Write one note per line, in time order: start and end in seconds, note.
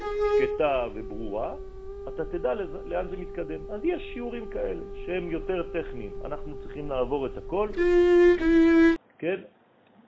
0.00 0.59 G#4
0.59 7.77 G4
7.77 8.37 F4
8.39 8.96 E4